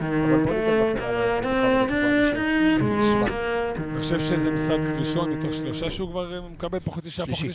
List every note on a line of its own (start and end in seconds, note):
0.00 0.47 D#3
0.49 0.95 A3
0.99 1.43 A#3
1.43 1.89 C4
1.89 2.35 D4
2.35 2.79 D#4
2.79 3.26 G#3
3.28 3.75 A#3
3.77 5.87 D#3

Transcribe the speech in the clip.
אבל בוא ניתן בקטנה על, על מוחמד אבו פאני, ששמע, אני חושב שזה משחק ראשון מתוך שלושה שהוא כבר אה, מקבל פחות תשעה, פחות שלישי.